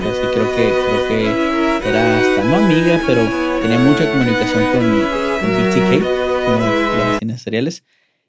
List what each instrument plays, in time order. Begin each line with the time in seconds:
0.00 cello B3, viola F#4, violin B4 D#5
1.20 cello C#4, viola E4, violin E5
1.51 violin A#4
1.79 cello D#4, viola F#4, violin B4 F#5
2.40 cello E4, viola E4, violin G#5
2.69 cello D#4
3.02 cello C#4, violin C#5
3.31 cello B3
3.61 cello A3, violin F#5
4.22 cello B3, viola D#4, violin B4
4.79 cello C#4, viola E4, violin E5
5.10 viola G#4
5.40 cello F#3, viola F#4, violin A#4
6.00 cello B3, violin B4 D#5
6.60 cello G#3, viola E4, violin E5
6.90 viola D#4